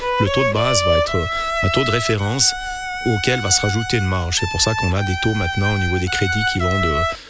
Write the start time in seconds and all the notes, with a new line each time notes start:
0.00 B4
0.25 C#5
0.56 D5
1.06 E5
2.18 F#5
4.37 A5
4.95 G5
6.07 F#5
6.59 E5